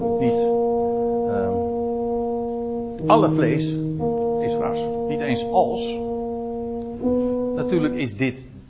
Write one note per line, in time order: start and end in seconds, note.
0.00 2.99 A#3
2.99 3.99 D#3
3.99 6.99 A#3
7.02 8.01 B3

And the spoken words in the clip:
niet. Uh, alle vlees is gras. Niet eens als. Natuurlijk is dit